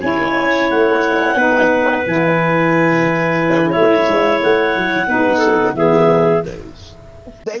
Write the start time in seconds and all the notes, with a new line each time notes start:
0.00 C#4 E4 C#5 G#5
0.70 A3 F#5
1.35 B3 D#4 B4
2.05 E3 E4 G#5
3.70 A3 C#5 E5
4.06 G#3
4.42 A3 F#5
4.76 F#3
5.06 B3 D#4 B4
5.38 A4
5.73 E3 B3 G#4 E5